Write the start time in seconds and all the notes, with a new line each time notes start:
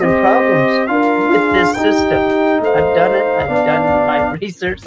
0.00 C4 G4 C5 D#5
0.87 D4 F4 A#4 F5
1.31 G#4
1.73 D#4 G4 G5
2.59 A3 C5 F5
3.47 B3 D4 D5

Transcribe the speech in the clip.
and problems with this system. I've done it. I've done my research.